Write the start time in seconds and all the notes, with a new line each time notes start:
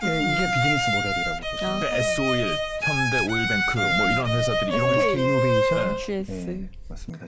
0.00 F5
1.42 D#5
2.81 G#5
3.29 F#5
3.75 F5
4.25 D#5
4.70 C#5
5.16 C5